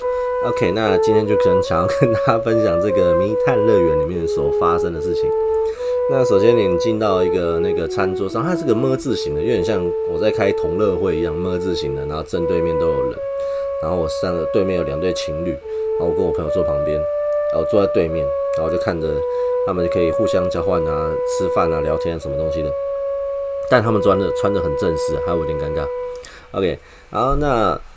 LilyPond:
\new Staff \with { instrumentName = "horn" } { \time 4/4 \tempo 4 = 73 b'4 a'8 b'8 cis''4 d''8 c''8 | b'4 gis'4 a'4 b'4~ | b'8 a'8 gis'8 fis'8 e'4 a'4~ | a'2. b'4 |
cis''2. a'4 | d''2 cis''4 b'4 | cis''4 b'2 cis''4~ | cis''4 b'2. | }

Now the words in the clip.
OK，那今天就可能想要跟大家分享这个迷探乐园里面所发生的事情。那首先你进到一个那个餐桌上，它是个么字形的，有点像我在开同乐会一样么字形的，然后正对面都有人，然后我三个对面有两对情侣，然后我跟我朋友坐旁边，然后坐在对面，然后就看着他们就可以互相交换啊、吃饭啊、聊天什么东西的，但他们穿的穿的很正式，还有点尴尬。OK，然后那。